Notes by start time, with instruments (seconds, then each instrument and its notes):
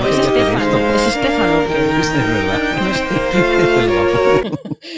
0.00 cello C4, viola D#4, violin G4 D#5
0.29 cello A#3
0.57 cello G#3, violin C5 F5
1.10 cello A#3, viola D4, violin A#4
1.66 cello D#3, viola D#4, violin G5
2.24 cello D#4
2.49 cello D4
2.74 cello C4, violin C5
3.06 cello A#3
3.32 cello A3, viola F4, violin F5
3.87 cello A#3, violin A#4 C#5
4.16 viola F#4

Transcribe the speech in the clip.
No, no es Stefan, es Stefan Urkel. Es, es verdad. No es, es el guapo.